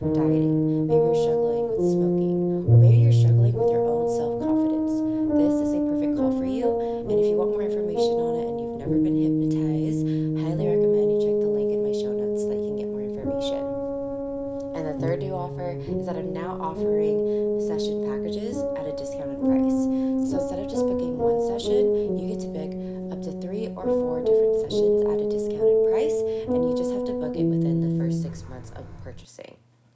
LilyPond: \new Staff \with { instrumentName = "tuba" } { \time 4/4 \tempo 4 = 68 dis4 ais4 f4 ais,4 | ais4 dis'4 d'4 c'8 ais8 | gis4 ais4 dis2 | gis2. cis'4~ |
cis'4 cis4 fis4 gis4~ | gis4 cis'4 c'4 cis'8 b8 | ais8 gis8 fis2 b8 a8 | gis4 a4 b4 e4 | }